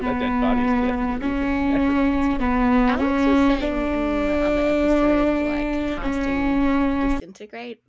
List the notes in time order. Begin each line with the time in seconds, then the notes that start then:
0.00 B3
1.21 C#4
2.39 B3
2.98 C#4
3.61 D4
6.01 C#4